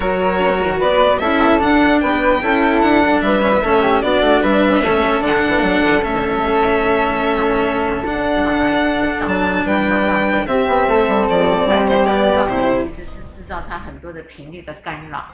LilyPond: <<
  \new Staff \with { instrumentName = "violin" } { \time 4/4 \tempo 4 = 149 cis''2 d''4 e''4 | fis''4 g''2 fis''4 | e''2 d''4 e''4~ | e''4 fis''2 e''4~ |
e''1 | fis''2. a''4 | g''2 e''2 | d''4. c''8 d''4 c''4 | }
  \new Staff \with { instrumentName = "flute" } { \time 4/4 ais'2 b'4 a'4~ | a'4 b'4 a'2 | b'4 a'8 g'8 fis'4 b'4 | a'1~ |
a'1~ | a'1 | b'2 g'4 a'4~ | a'4 g'2. | }
  \new Staff \with { instrumentName = "cello" } { \time 4/4 fis'2. e'4 | d'2 e'4. d'8~ | d'8 cis'16 b16 cis'4 d'2 | cis'4 d'2 cis'4~ |
cis'1 | d'1~ | d'2 c'2~ | c'2 b4 e'4 | }
  \new Staff \with { instrumentName = "bassoon" } { \time 4/4 fis2 b4 cis'4 | d'4 b4 cis'4 d'4 | g4 a4 b8 a8 g4 | a4 d8 e8 fis8 d8 a4~ |
a1 | d'2. fis4 | g2 c'8 b8 a8 g8 | f4 g2 c4 | }
>>